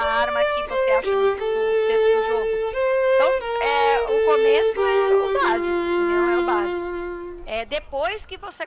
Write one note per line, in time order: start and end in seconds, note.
0.00 0.67 D5
0.69 1.03 C5
1.04 1.37 G4
1.39 2.73 A4
2.73 3.40 C5
3.40 4.07 A#4
4.07 4.74 A4
4.75 5.41 G4
5.41 7.43 F4